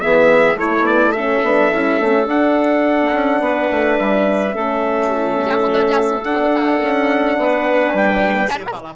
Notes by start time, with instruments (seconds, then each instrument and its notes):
0.00 bassoon E3, horn B3, clarinet G#4, trumpet E5
0.55 bassoon A3, horn A3, clarinet E4, trumpet C#5
0.82 horn B3, trumpet D5
1.12 horn C#4, clarinet A4, trumpet E5
1.43 bassoon B3, horn D4
1.72 bassoon C#4, horn E4
1.99 bassoon A3, horn C#4
2.25 horn D4, bassoon D4, trumpet F#5
3.13 bassoon C#4
3.40 bassoon B3, clarinet B4
3.71 bassoon A3
3.98 bassoon G3, trumpet E5
4.53 bassoon A3, horn C#4, clarinet A4
6.23 bassoon D4, horn D4, trumpet F#5
6.81 bassoon C#4
7.38 bassoon B3, clarinet B4
7.93 bassoon G3, trumpet G5